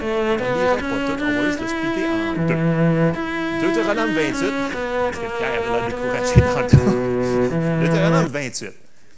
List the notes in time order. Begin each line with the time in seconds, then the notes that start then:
0.00 A3
0.39 B3
0.80 C#4
1.18 D4
1.57 E4
2.36 E3
3.14 E4
3.94 D#4
4.32 C#4
4.73 B3
5.13 A#3
5.90 B3
6.72 B2
7.50 E3